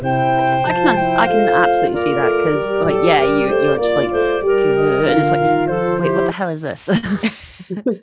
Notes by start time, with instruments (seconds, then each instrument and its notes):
0.00 tuba C3, horn E4, clarinet C5, flute G5
0.64 tuba F3, horn F4, flute A5
0.96 horn E4, flute G5
1.25 tuba A3, horn F4, flute F5
1.92 tuba A#3, clarinet A#4, flute D5
2.19 tuba A3
2.52 tuba G3, horn G4
2.84 tuba F#3, clarinet A4
3.17 tuba G3, clarinet A#4
3.47 tuba A3, clarinet C5
3.76 tuba A#3, horn F4, clarinet D5
4.11 tuba A3, clarinet C5
4.41 tuba G3, horn G4, clarinet A#4
4.74 flute D#5
5.04 tuba D3, horn F4, flute F5
5.40 tuba D#3
5.67 tuba F3, clarinet A4, flute C5
6.01 horn E4, clarinet G4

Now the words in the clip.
i can i can understand i can absolutely see that because like yeah you you're just like and it's like wait what the hell is this